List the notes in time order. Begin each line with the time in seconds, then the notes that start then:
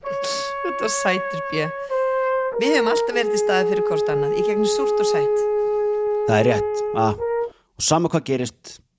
0.03 C#5
1.89 C5
2.52 A#4
3.11 G#4
7.18 A#4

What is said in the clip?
Þetta var sætur bíja við hefum alltaf verið til staði fyrir hvort annað í gegnum súrt og sætt. Það er rétt, A. Og sama hvað gerist